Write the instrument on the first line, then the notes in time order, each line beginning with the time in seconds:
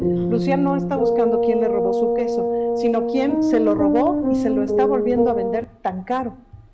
tuba
0.00 F3
0.95 A#3
3.28 D#4
3.77 D4
4.22 C4
4.66 G#3
5.15 A#3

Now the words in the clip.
Lucía no está buscando quién le robó su queso, sino quién se lo robó y se lo está volviendo a vender tan caro.